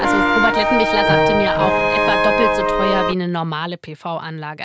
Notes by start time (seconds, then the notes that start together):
0.00 D4 F4 A#4 F5
0.52 D#4 G5
1.08 D#3
1.57 G#3 C5 G#5
2.65 D#5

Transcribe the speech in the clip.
Also Robert Lettenbichler sagte mir auch etwa doppelt so teuer wie eine normale PV-Anlage.